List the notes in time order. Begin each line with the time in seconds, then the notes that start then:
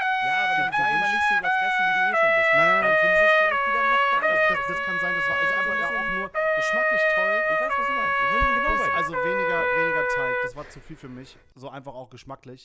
0.00 F#5
0.71 G#5
1.43 F#5
2.12 E5
2.82 D#5
3.50 C#5
4.21 D#5
4.54 C#5
6.34 D#5
7.69 C#5
9.12 B4